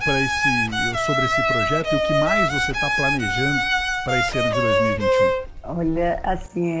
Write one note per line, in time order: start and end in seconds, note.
0.00 0.68 G#5
0.72 0.93 F#5
0.93 1.83 E5
1.84 2.27 D#5
2.27 2.49 E5
2.49 2.72 F#5
2.74 3.19 G#5
3.19 4.08 F#5
4.08 4.30 F5
4.32 4.53 D#5
4.53 4.98 C#5
5.00 5.45 C5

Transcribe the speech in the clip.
para esse sobre esse projeto e o que mais você está planejando para esse ano de 2021. Olha, assim,